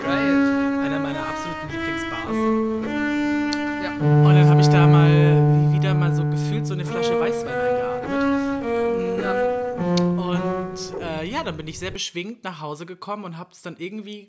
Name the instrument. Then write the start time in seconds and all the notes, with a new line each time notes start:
double bass
0.00 C#4
1.11 D#4
1.69 E4
2.27 A3
2.85 D4
4.00 D3
6.89 A#3
7.46 B3
8.05 C#4
8.61 A#3
9.21 B3
9.78 F3
10.36 F#3